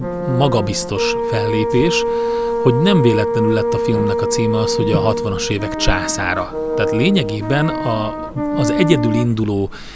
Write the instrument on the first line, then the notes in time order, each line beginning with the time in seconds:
bassoon
0.00 F3
0.94 A#3
5.56 D#4
6.50 D#3
7.38 D#4
8.35 D4